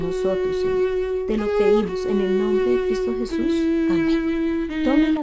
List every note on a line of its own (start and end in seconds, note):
0.00 1.37 F#4
1.37 1.84 G#4
1.88 3.28 F#4
3.30 4.69 E4
4.69 5.16 D#4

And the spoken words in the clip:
nosotros, Señor. Te lo pedimos en el nombre de Cristo Jesús. Amén. Tome la